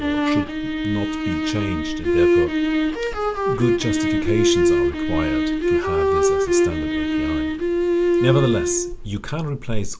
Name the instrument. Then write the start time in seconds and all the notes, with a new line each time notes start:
viola
0.00 D4
0.47 D#4
2.04 F4
2.47 D#4
2.95 A#4
3.13 G#4
3.35 G4
3.60 F4
3.79 D#4
4.25 F4
4.93 D#4
5.61 F4
5.82 G4
6.47 F4
6.69 D#4
7.58 F4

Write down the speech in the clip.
or should not be changed and therefore good justifications are required to have this as a standard API. Nevertheless, you can replace